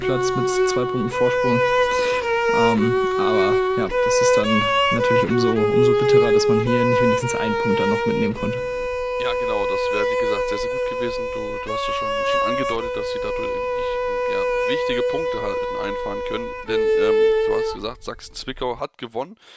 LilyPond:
\new Staff \with { instrumentName = "violin" } { \time 4/4 \tempo 4 = 108 fis'2 b'2 | ais'4 fis'2 b'4 | cis''4 b'8 fis'8 gis'2 | b'4 ais'2 b'4~ |
b'1~ | b'4 cis''2 b'4~ | b'1~ | b'2 a'2 | }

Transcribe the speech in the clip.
Platz mit zwei Punkten Vorsprung. Ähm, aber ja, das ist dann natürlich umso, umso bitterer, dass man hier nicht wenigstens einen Punkt dann noch mitnehmen konnte. Ja, genau, das wäre wie gesagt sehr, sehr gut gewesen. Du, du hast es schon, schon angedeutet, dass sie dadurch wirklich ja, wichtige Punkte hätten einfahren können. Denn ähm, du hast gesagt, Sachsen-Zwickau hat gewonnen